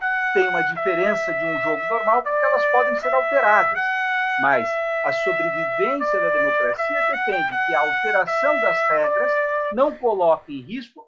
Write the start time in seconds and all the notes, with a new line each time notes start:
0.00 F#5
0.75 E5
2.25 D5
3.02 E5
3.75 F#5
4.51 E5
5.99 D5
6.77 E5
7.13 F#5
7.32 G5
7.51 F#5
8.26 E5
9.02 D5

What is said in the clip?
têm uma diferença de um jogo normal, porque elas podem ser alteradas. Mas a sobrevivência da democracia depende que a alteração das regras não coloque em risco